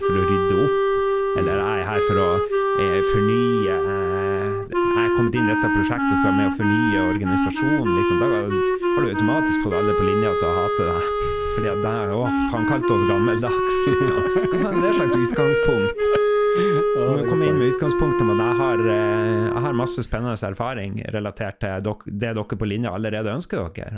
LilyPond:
\new Staff \with { instrumentName = "clarinet" } { \time 4/4 \tempo 4 = 96 g'2. gis'4 | g'2.~ g'8 f'8~ | f'8 dis'4 cis'4 dis'4 cis'8 | dis'8 f'4 fis'8 f'8 dis'4 gis'8~ |
gis'2.~ gis'8 cis'8 | dis'8 f'4 fis'2 f'8~ | f'8 ais'4 gis'2 fis'8~ | fis'8 f'2.~ f'8 | }